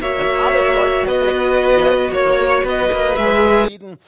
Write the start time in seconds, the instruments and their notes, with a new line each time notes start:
0.00 cello A#3, viola F#4, violin C#5 E5
1.05 cello B3, violin B4 D#5
2.10 cello A#3, violin C#5
2.63 cello B3, violin B4 D#5
2.91 cello A#3
3.15 cello G#3, viola G#4, violin E5